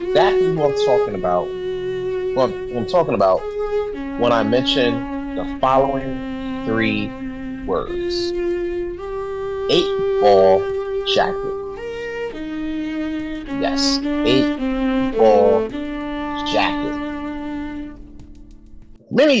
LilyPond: \new Staff \with { instrumentName = "viola" } { \time 4/4 \tempo 4 = 107 fis'4 gis'4 fis'2~ | fis'2 gis'4 cis'4~ | cis'2 c'2~ | c'2 f'2 |
g'1~ | g'4 ais'4 dis'2 | cis'4 d'4 c'4 a4 | d'1 | }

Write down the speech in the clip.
exactly who I'm talking about. I'm, I'm talking about when I mention the following three words: eight ball jacket. Yes, eight ball jacket. Many